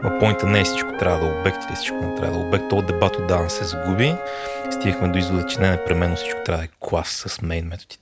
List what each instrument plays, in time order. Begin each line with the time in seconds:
0.00 trombone C4, tuba C4, horn G#4, trumpet F5
0.92 tuba A#3, trombone C#4, horn A#4, trumpet G5
1.84 tuba C4, trombone D#4, horn G#4, trumpet G#5
2.77 tuba G#3, trombone G#4, horn C5
3.70 tuba C#4, horn C#5, trumpet F5
4.62 tuba C4
5.55 tuba A#3, trombone A#4, trumpet F#5